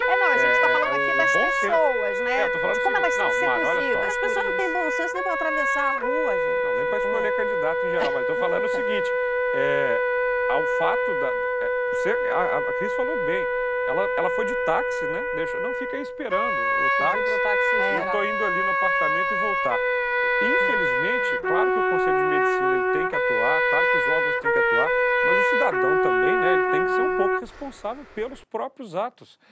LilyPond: \new Staff \with { instrumentName = "trumpet" } { \time 4/4 \tempo 4 = 70 b'4 cis''4 b'2~ | b'2 cis''4 b'4~ | b'1~ | b'1~ |
b'2. cis''4 | b'4 cis''2 b'4~ | b'4 fis'2 b'4~ | b'8 ais'8 b'4 fis'2 | }